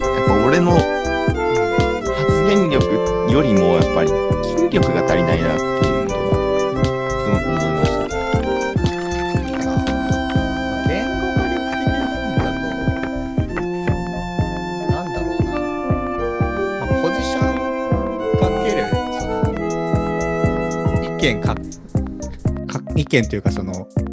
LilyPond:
<<
  \new Staff \with { instrumentName = "violin" } { \time 4/4 \tempo 4 = 89 e''4 g''4 f''4 e''4 | d''2. c''4 | e''4 d''4 e''2 | f''8 g''8 a''4 g''2~ |
g''1 | a''1 | g''2. fis''4~ | fis''4 e''2. | }
  \new Staff \with { instrumentName = "saxophone" } { \time 4/4 c''4 g'4 a'8 b'8 c''4~ | c''2 b'4 g'4 | c''4 b'4 c''4 g'4 | a'8 ais'8 c''2.~ |
c''1~ | c''2. d''4~ | d''4 c''2. | b'8 a'8 gis'2. | }
  \new Staff \with { instrumentName = "horn" } { \time 4/4 g'4 d'8 e'8 f'4 g'4 | a'4 g'4. f'8 e'4 | g'2. e'8 d'8 | c'4 f'4 e'2~ |
e'1 | f'1~ | f'4 e'2. | dis'4 b2. | }
  \new Staff \with { instrumentName = "tuba" } { \time 4/4 c'4 b4 a4 g4 | f4 g2 c4 | c'4 g4 c4 c'8 ais8 | a8 g8 f4 c'2~ |
c'1 | f2 f'8 e'8 d'8 c'8 | ais8 g8 c'4. b8 a4 | b4 e2. | }
>>